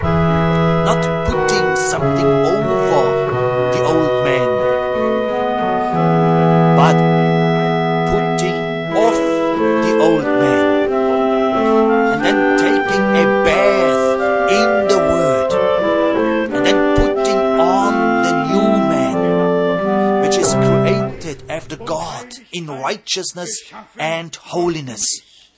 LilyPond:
<<
  \new Staff \with { instrumentName = "clarinet" } { \time 4/4 \tempo 4 = 91 e''2 fis''4 e''4~ | e''4 dis''2.~ | dis''4 e''2.~ | e''2~ e''8 c''4 d''8~ |
d''8 e''4. f''8 g''4.~ | g''8 e''4 f''4 e''4 d''8~ | d''8 c''8 d''4 e''4 f''4 | e''4 d''2 e''4 | }
  \new Staff \with { instrumentName = "horn" } { \time 4/4 b'2. gis'4 | ais'4 b'2.~ | b'8 a'8 gis'2.~ | gis'4. b'4 a'4 g'8~ |
g'4. a'4 g'4 b'8~ | b'8 c''4 d''4. c''4 | b'8 a'8 g'2 f'4 | e'4 a'4 g'2 | }
  \new Staff \with { instrumentName = "clarinet" } { \time 4/4 gis'2 fis'4 gis'4 | fis'1 | b1~ | b4. e'2 d'8~ |
d'8 c'2 d'4 g'8~ | g'2.~ g'8 a'8 | e'4 d'4 c'2~ | c'2 b4 g4 | }
  \new Staff \with { instrumentName = "double bass" } { \time 4/4 e2 dis4 cis4 | fis4 b,2 b8 a8 | gis8 fis8 e2.~ | e4. gis4 a4 b8~ |
b8 c'4 a4 b4 g8~ | g8 c'4. b8 c'4 fis8 | gis8 a8 b4 c'4 a4 | g4 f4 g4 c4 | }
>>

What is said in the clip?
über den Not putting something over the old man, but putting off the old man. Das and then taking a bath in the Word um and then putting on the new man which is created after God in righteousness and holiness.